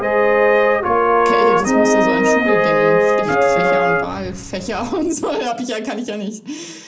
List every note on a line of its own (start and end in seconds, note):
0.00 0.81 G#3
0.00 0.82 G#4
0.00 0.81 C5
0.00 0.83 D#5
0.82 1.65 A#3
0.82 1.63 F4
0.82 1.64 A#4
0.82 1.64 C#5
1.63 2.46 C4
1.63 2.44 D#4
1.63 2.03 G#4
1.63 3.26 D#5
2.03 2.44 A#4
2.46 3.27 G#3
2.46 4.08 G#4
2.46 3.27 C5
3.27 4.10 C#4
3.27 4.08 C#5
3.27 4.08 F5